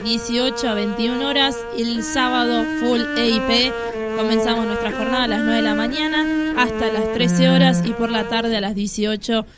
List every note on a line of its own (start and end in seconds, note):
0.00 1.95 A#3
1.95 2.93 D#4
2.95 3.28 D4
3.28 3.61 C4
3.61 3.93 A#3
3.93 4.57 A3
4.57 4.89 A#3
4.91 5.24 C4
5.25 5.90 D4
5.92 6.55 D#4
6.55 7.18 A3
7.18 7.83 F3
7.87 8.52 A#3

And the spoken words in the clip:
18 a 21 horas. El sábado, full EIP. Comenzamos nuestra jornada a las 9 de la mañana hasta las 13 horas. Y por la tarde a las 18,